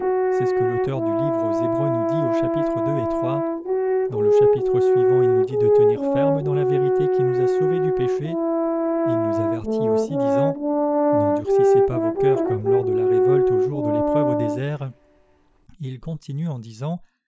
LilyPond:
\new Staff \with { instrumentName = "horn" } { \time 4/4 \tempo 4 = 131 fis'2 e'2~ | e'1 | fis'4 gis'4 fis'2 | gis'4 cis'4 fis'2~ |
fis'2 e'2~ | e'4 a4 cis'4 d'4~ | d'4 g'4 e'8 g'8 e'16 fis'16 g'8 | fis'2 d'2 | }